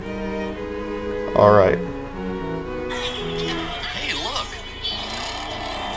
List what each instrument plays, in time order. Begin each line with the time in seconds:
0.00 cello G3, viola D#4, violin A#4 D#5
0.54 cello G#3, violin G#4 B4
1.32 cello F#3
1.59 cello F3, viola C#4
1.88 cello C#3
2.12 cello F#3, violin F#4 A#4
2.40 cello E3
2.64 cello D#3, viola B3, violin B4
2.91 cello B2
3.14 cello E3, violin G#4
3.43 violin E4